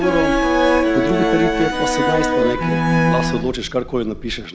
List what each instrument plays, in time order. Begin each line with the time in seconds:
0.00 cello C#4, viola E4, violin C#5 G#5
0.42 cello B3
0.83 cello A3, violin F#5
1.70 cello B3, viola D#4, violin B4
2.59 cello E3, viola B3, violin G#5